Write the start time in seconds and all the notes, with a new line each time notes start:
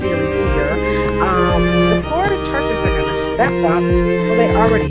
0.00 C4 D#4 G4 C5
0.31 A#3
0.67 G#3 G#4
1.33 F3 F4 D5
2.02 D#3 G4 A#4 D#5
3.37 F3 F4 C5
4.04 A4
4.19 D#4